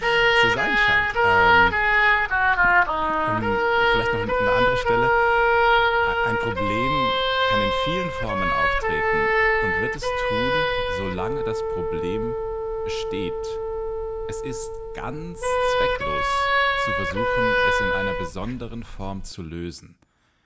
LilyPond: \new Staff \with { instrumentName = "oboe" } { \time 4/4 \tempo 4 = 105 ais'4 gis'4 ais'4 gis'4 | fis'8 f'8 dis'4 ais'4. b'8~ | b'8 ais'2. c''8~ | c''2~ c''8 cis''4 a'8~ |
a'4. b'2 a'8~ | a'1~ | a'2. b'4 | cis''2 b'2 | }